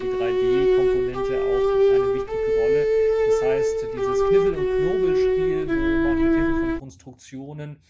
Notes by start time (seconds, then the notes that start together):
0.00 F#4
1.13 G4
2.27 A4
3.96 G4
4.54 F#4
5.67 E4